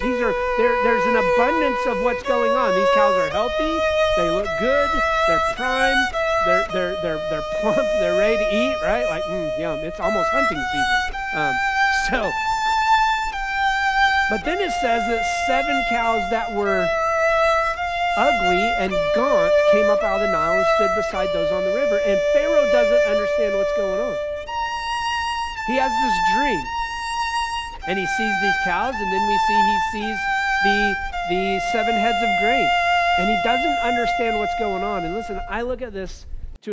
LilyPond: \new Staff \with { instrumentName = "violin" } { \time 4/4 \tempo 4 = 54 b'2 cis''4 dis''4 | e''4 fis''8 e''8 dis''2~ | dis''4 e''8 fis''8 g''4 a''4 | g''4 f''2 e''4 |
f''4 d''4 e''4 d''4~ | d''2 ais''4 a''4 | ais''4 g''4 a''4 g''4 | f''1 | }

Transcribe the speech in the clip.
These are, there, there's an abundance of what's going on. These cows are healthy, they look good, they're prime, they're, they're, they're, they're plump, they're ready to eat, right? Like, mm, yum, it's almost hunting season. Um, so, but then it says that seven cows that were ugly and gaunt came up out of the Nile and stood beside those on the river. And Pharaoh doesn't understand what's going on. He has this dream. And he sees these cows, and then we see he sees the, the seven heads of grain. And he doesn't understand what's going on. And listen, I look at this to